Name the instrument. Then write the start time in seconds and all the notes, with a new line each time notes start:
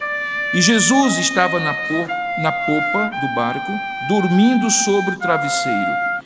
trumpet
0.00 D5
1.02 D#5
2.07 F5
3.11 G5
5.20 F5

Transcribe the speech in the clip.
E Jesus estava na na popa do barco, dormindo sobre o travesseiro.